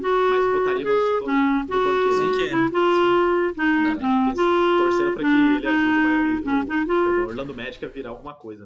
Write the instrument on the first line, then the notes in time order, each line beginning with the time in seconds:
clarinet
0.00 F#4
0.82 G#4
1.23 C#4
1.68 F#4
2.49 E4
2.71 F4
3.55 D#4
3.99 C4
4.34 F4
5.19 D4
5.62 D#4
6.42 C#4
6.66 D#4
6.86 F4